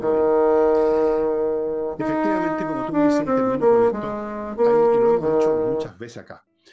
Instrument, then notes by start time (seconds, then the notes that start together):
bassoon
0.00 D#3
1.98 D#4
2.92 D4
3.25 C4
3.60 A#3
3.91 G#3
4.56 A#3
5.20 D#3